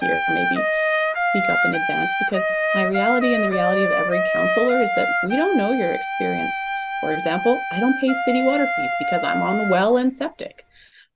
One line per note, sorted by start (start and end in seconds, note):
0.00 0.55 G5
0.55 1.14 D#5
1.14 1.73 F5
1.73 2.32 G5
2.33 2.91 D#5
2.93 3.21 F5
3.21 3.50 D#5
3.51 4.10 D5
4.10 4.68 D#5
4.68 5.27 F5
5.29 8.07 G5
8.07 9.83 F5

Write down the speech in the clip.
year maybe speak up in advance because my reality and the reality of every councillor is that we don't know your experience. For example, I don't pay city water fees because I'm on a well and septic.